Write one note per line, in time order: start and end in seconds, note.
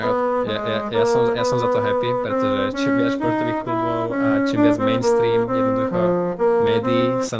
0.00 0.45 B3
0.45 0.91 G#3
0.93 1.36 A#3
1.36 2.27 B3
2.27 2.72 C4
2.72 3.17 C#4
3.19 3.65 D#4
3.65 4.09 E4
4.09 4.54 C#4
4.54 4.77 D4
4.78 5.00 C4
5.01 5.46 A#3
5.46 5.90 C4
5.90 6.36 F3
6.37 6.81 A#3
6.81 7.27 C4